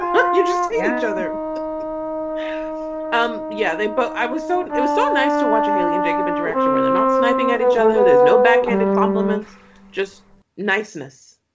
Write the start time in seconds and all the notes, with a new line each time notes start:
0.00 F4
0.72 D#4
4.69 D4
6.53 C4
7.58 B3
7.78 A3
7.93 B3
8.69 G3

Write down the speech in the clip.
you just hate yeah. each other. Um, yeah, they both. I was so. It was so nice to watch a Haley and Jacob interaction where they're not sniping at each other. There's no backhanded compliments, just niceness.